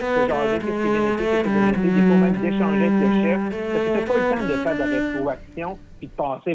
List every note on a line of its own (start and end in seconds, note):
0.00 0.29 B3
0.31 0.60 A3
0.61 1.18 G#3
1.18 1.44 A3
1.44 1.73 G3
1.76 2.34 F#3
2.36 3.51 G3
3.51 4.06 A3
4.06 4.36 B3
4.39 4.67 C#4
4.67 5.25 D4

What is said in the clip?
se jaser, qu'est-ce qui a bien été, qu'est-ce qui a bien été, des fois même d'échanger avec le chef. Parce que tu n'as pas le temps de faire de la rétroaction puis de passer